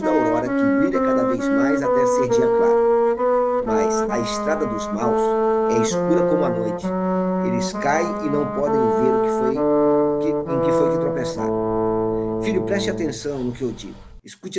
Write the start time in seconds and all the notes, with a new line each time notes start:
0.00 D#4
0.44 C#4
0.93 C4
1.37 C#4
1.81 B3
2.28 A#3
3.16 B3
3.65 A3
4.07 G#3
4.99 A3
5.89 F3
6.81 F#3
7.72 G#3
8.64 A3
9.53 D3
10.45 E3
11.34 A2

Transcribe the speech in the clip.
da aurora que brilha cada vez mais até ser dia claro. Mas a estrada dos maus é escura como a noite eles caem e não podem ver o que foi que, em que foi que tropeçaram. Filho, preste atenção no que eu digo. Escute